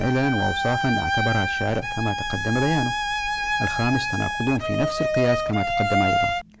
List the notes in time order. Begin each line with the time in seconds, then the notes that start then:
0.00 G5
1.81 G#5
4.60 D#5
5.53 F5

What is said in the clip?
عللا وأوصافا اعتبرها الشارع كما تقدم بيانه. الخامس تناقضون في نفس القياس كما تقدم أيضا.